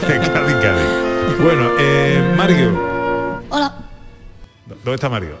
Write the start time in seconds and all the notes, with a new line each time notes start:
0.00 A3 C4 F4 F5
1.03 D#5
1.37 A#3 D5
2.07 F3 C5
2.40 A3
2.72 A#2 C#4 A#4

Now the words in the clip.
De Cádiz, Cádiz. Bueno, eh, Mario. Hola. ¿Dónde está Mario?